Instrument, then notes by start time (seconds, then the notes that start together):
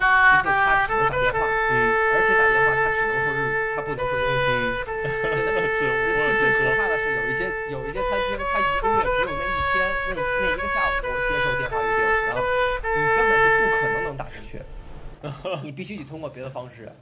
oboe
0.00 F#4
0.44 G4
0.88 A4
1.12 B4
1.33 A4
3.97 B4
4.86 A4
7.95 B4
8.38 C#5
8.82 A4
9.04 B4
9.26 C#5
10.16 B4
10.57 C#5
11.02 B4
11.71 A4
12.35 B4
12.83 A4